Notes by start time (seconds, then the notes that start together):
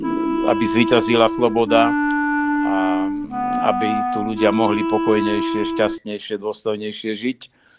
0.00 E4
1.64 D4
3.28 B3
4.34 E4